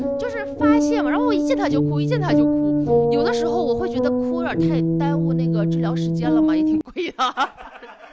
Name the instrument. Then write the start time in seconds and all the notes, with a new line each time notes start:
tuba
0.00 C#4
0.59 D4
1.70 D3
2.28 D4
2.86 A#3
3.94 B3
4.54 E3
6.23 D#4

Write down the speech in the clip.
就是发现嘛。然后我一见他就哭，一见他就哭。有的时候我会觉得哭有点太耽误那个治疗时间了嘛，也挺贵的。